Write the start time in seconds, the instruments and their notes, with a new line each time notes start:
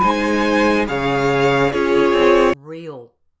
0.00 cello G#3, viola D#4, violin C5 G#5
0.86 cello C#3, viola G#4, violin C#5 F5
1.71 cello C#4, viola F4, violin G#4 C#5
2.12 cello C4